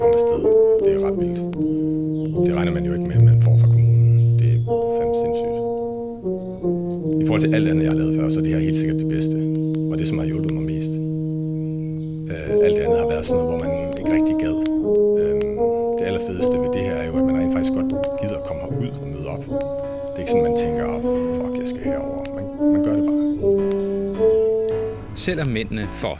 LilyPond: \new Staff \with { instrumentName = "tuba" } { \time 4/4 \tempo 4 = 77 ais8 a8 g8 f8 dis4 f4 | ais,2 ais2 | fis8 f8 dis2.~ | dis1 |
gis8 ais8 b8 cis'8 dis'4 gis4 | ais4 b4 c'4 cis'4 | cis4 cis'4 ais4 b4 | cis'4 d'4 g4 a4 | }